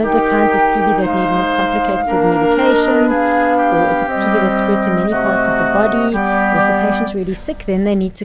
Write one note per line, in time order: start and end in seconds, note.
0.00 1.02 D#3
0.00 2.06 D#4
0.00 1.02 G4
0.00 1.04 G5
1.02 2.06 G#3
1.02 2.03 C5
1.02 2.57 F5
2.06 3.05 A#3
2.06 4.09 D4
2.06 3.08 A#4
2.58 3.09 D#5
3.05 4.06 B3
3.05 3.57 G#4
3.05 4.09 F5
3.57 5.09 G4
4.06 5.08 C4
4.06 6.12 D#5
4.12 5.09 G3
5.09 6.11 C3
5.09 6.10 A3
5.09 6.12 F#4
6.12 7.13 G3
6.12 7.13 B3
6.12 7.14 G4
6.12 7.16 D5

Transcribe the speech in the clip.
of the kinds of TB that need more complicated medications, or if it's TB that spread to many parts of the body, or if the patient's really sick, then they need to